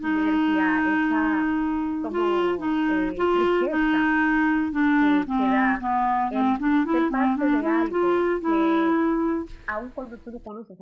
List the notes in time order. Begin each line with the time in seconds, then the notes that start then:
0.00 D#4
2.11 F4
2.58 D#4
3.17 F4
3.69 D#4
4.72 D4
5.26 C4
5.79 B3
6.31 C4
6.59 D4
6.85 E4
7.10 C4
7.36 D4
7.61 E4
7.90 F4
8.40 E4